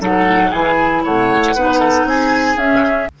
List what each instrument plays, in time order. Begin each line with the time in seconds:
0.00 bassoon F#3, clarinet D#4, oboe A4, flute F#5
0.50 bassoon E3, clarinet E4, oboe G#4, flute G#5
1.04 bassoon A3, oboe C#5, flute F#5
1.55 bassoon B3, clarinet D#4, oboe B4
1.79 oboe A4
2.04 bassoon C4, oboe G#4, flute G#5
2.56 bassoon C#4, clarinet C#4, flute E5